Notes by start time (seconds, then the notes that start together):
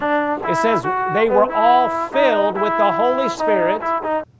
0.00 D4
0.43 E4
0.83 F#4
1.28 B3
1.48 E4
2.12 D#4
2.56 E4
3.37 D#4
3.81 E4
4.03 D#4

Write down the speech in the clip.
it says, they were all filled with the Holy Spirit